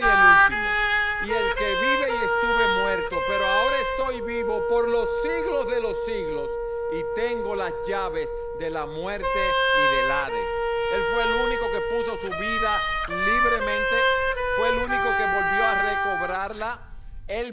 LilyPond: \new Staff \with { instrumentName = "oboe" } { \time 4/4 \tempo 4 = 117 g'4 gis'4. ais'8 c''4 | ais'2 c''2 | ais'1~ | ais'1~ |
ais'2 c''2 | ais'1 | dis''4. d''4 c''4. | b'4 g'2. | }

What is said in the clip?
y el último, y el que vive y estuve muerto, pero ahora estoy vivo por los siglos de los siglos, y tengo las llaves de la muerte y del Hade. Él fue el único que puso su vida libremente, fue el único que volvió a recobrarla él